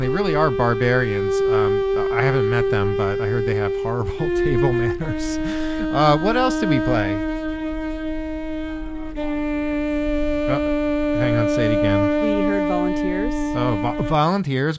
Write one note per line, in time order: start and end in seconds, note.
0.01 4.18 G4
4.18 4.99 F4
4.99 9.14 D#4
9.14 14.14 D4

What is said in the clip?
they really are barbarians. Um, I haven't met them, but I heard they have horrible table manners. Uh, what else did we play? volunteers. Hang on, say it again. We heard volunteers. Oh, Vo- Volunteers